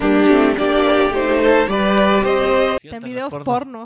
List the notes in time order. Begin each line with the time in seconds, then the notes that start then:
0.00 G3 A#3 D4 G4
0.27 A3 C4
0.56 A#3 D4 G4 D5
1.10 A3 D#4 C5
1.41 A4
1.66 G3 G4 B4 D5
2.23 C4 C5 D#5